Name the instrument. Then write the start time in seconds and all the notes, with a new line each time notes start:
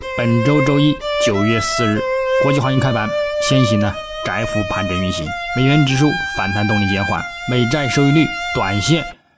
violin
0.01 C5
1.00 D5
1.33 E5
1.95 C5
2.62 D5
3.92 D#5
5.25 F5
5.88 G5
7.17 F5